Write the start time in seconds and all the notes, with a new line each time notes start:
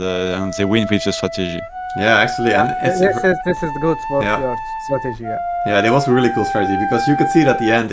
0.00 E5
1.68 F#5
3.42 A5
5.22 F5
6.08 G5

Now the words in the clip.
uh, and they win with the strategy. Yeah, actually, yeah, and this is this is good for yeah. your strategy. Yeah. Yeah, that was a really cool strategy because you could see that at the end